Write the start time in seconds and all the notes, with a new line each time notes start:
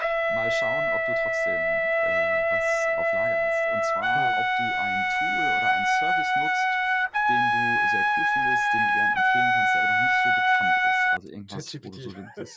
0.00 E5
4.02 F#5
7.13 G#5
9.16 F#5